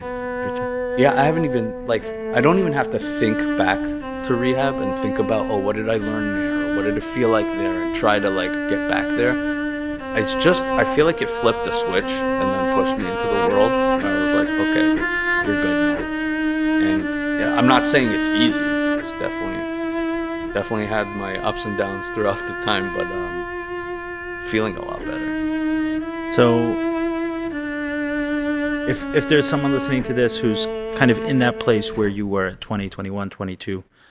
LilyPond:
\new Staff \with { instrumentName = "cello" } { \time 4/4 \tempo 4 = 60 b2 a4 d'4 | c'2 d'4 e'4 | d'2 c'4 ais4 | c'4 ais8 c'8 d'8 dis'8 f'8 d'8 |
dis'4 d'4 dis'8 d'8 e'4~ | e'8 f'2.~ f'8~ | f'4 dis'4 e'4. d'8~ | d'4 cis'4 a2 | }